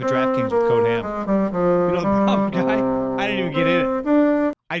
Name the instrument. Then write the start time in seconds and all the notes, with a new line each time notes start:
bassoon
0.01 C4
0.50 A#3
1.02 G#3
1.26 G3
1.51 F3
2.02 G3
2.50 C3
3.52 C4
4.04 D4